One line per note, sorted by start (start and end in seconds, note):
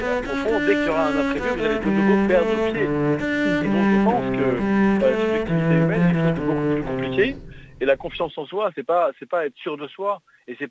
0.00 0.23 B3
0.25 0.48 C#4
0.49 0.92 D4
0.92 1.37 C#4
1.38 1.58 B3
1.58 1.81 A3
1.83 2.29 G3
2.29 2.74 A3
2.75 3.19 D3
3.19 3.64 D4
3.64 4.10 G3
4.12 4.57 C3
4.58 5.00 G3
5.00 5.46 A3
5.48 5.93 E3
5.94 6.14 F3
6.14 6.36 E3
6.37 6.83 D3
6.84 7.29 C3